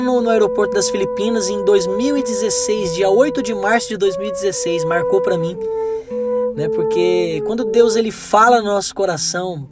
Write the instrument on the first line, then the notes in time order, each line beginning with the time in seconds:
horn
0.00 B4
4.03 C#5
4.53 B4
5.53 A4
6.07 B4
6.54 A4
7.29 G#4
7.57 A4